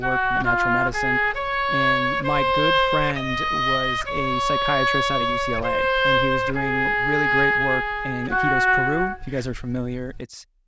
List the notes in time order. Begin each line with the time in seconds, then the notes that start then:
0.00 F#4
0.44 F4
0.93 G#4
1.34 C#5
2.23 C5
3.15 D#5
4.05 C#5
5.63 C5
6.55 G#4
8.29 F#4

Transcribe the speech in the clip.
work, natural medicine. And my good friend was a psychiatrist out of UCLA, and he was doing really great work in Iquitos, Peru. If you guys are familiar, it's